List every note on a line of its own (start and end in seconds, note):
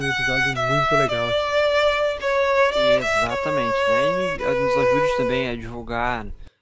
0.00 0.55 F#5
0.55 1.08 E5
1.08 2.17 D5
2.21 2.72 C#5
2.72 2.99 D5
3.01 3.28 E5
3.29 4.38 C#5
4.38 5.47 B4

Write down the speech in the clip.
um episódio muito legal aqui. Exatamente, né? E nos ajude também a divulgar